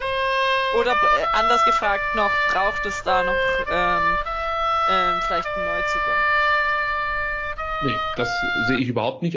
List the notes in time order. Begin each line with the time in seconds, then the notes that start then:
0.00 C5
0.88 D5
1.22 E5
1.81 D5
3.05 C5
3.65 D5
4.24 E5
5.44 D5
7.56 D#5
8.17 F5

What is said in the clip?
Oder äh, anders gefragt noch, braucht es da noch ähm, äh, vielleicht einen Neuzugang? Nee, das sehe ich überhaupt nicht.